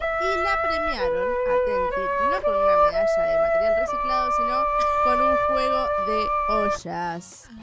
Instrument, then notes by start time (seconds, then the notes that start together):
flute
0.00 E5
0.97 B4
1.91 C#5
2.42 D5
2.92 E5
3.87 D5